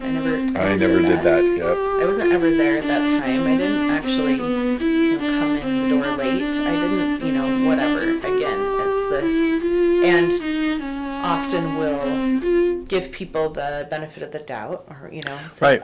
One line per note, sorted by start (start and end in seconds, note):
0.00 0.58 C4
0.61 0.78 D4
0.78 1.18 E4
1.21 1.61 F4
1.62 2.20 G4
2.20 2.39 F4
2.39 2.79 E4
2.82 3.22 D4
3.22 3.60 C4
3.60 4.00 D4
4.03 4.37 C4
4.37 4.77 B3
4.80 5.19 E4
5.19 5.59 D4
5.62 6.02 C4
6.03 6.19 D4
6.19 6.39 C4
6.39 7.19 D4
7.20 7.79 C4
7.79 7.99 D4
8.01 8.21 E4
8.22 8.42 F#4
8.43 9.21 G4
9.21 9.60 E4
9.60 10.39 F4
10.39 10.79 D#4
10.79 11.99 C#4
12.01 12.41 C4
12.41 12.81 F4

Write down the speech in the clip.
I never. I never did that. Yep. I wasn't ever there at that time. I didn't actually, you know, come in the door late. I didn't, you know, whatever. Again, it's this, and often will give people the benefit of the doubt, or you know, say, Right.